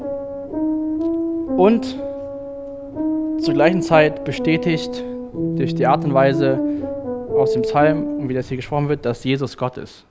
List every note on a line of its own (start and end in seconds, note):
0.00 0.48 C#4
0.52 0.98 D#4
0.98 1.46 E4
1.47 1.95 C4
1.95 2.92 C#4
2.95 3.41 D#4
3.41 3.90 E4
3.92 4.36 C#4
4.36 5.33 B3
5.34 6.31 E3
6.31 6.54 E4
6.54 6.78 D4
6.80 7.04 C#4
7.04 7.28 B3
7.29 7.77 A3
7.78 8.26 D4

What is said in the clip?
Und zur gleichen Zeit bestätigt durch die Art und Weise aus dem Psalm und wie das hier gesprochen wird, dass Jesus Gott ist.